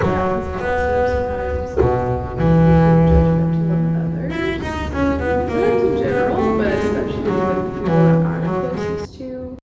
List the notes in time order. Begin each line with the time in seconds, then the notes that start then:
0.02 F#3
0.59 B3
1.80 B2
2.38 E3
4.30 E4
4.61 D#4
4.93 C#4
5.19 B3
5.48 A#3
6.08 B3
6.37 A3
6.67 G#3
7.28 F#3
7.87 E3
8.45 F#3
8.75 G#3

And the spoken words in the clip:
That has also sometimes made me pretty judgmental of others. Sometimes in general, but especially with the people that I'm closest to.